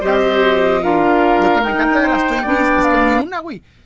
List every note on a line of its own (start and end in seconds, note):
0.00 0.83 C4
0.00 0.81 G4
0.00 0.80 C5
0.00 0.83 D#5
0.83 1.63 D4
0.83 1.60 F4
0.83 2.02 A#4
0.83 1.63 F5
1.60 2.40 D#4
1.60 2.44 D#4
1.60 2.83 G5
2.02 2.42 C5
2.42 3.22 B3
2.42 3.22 D4
2.42 3.22 D5
2.83 3.22 F5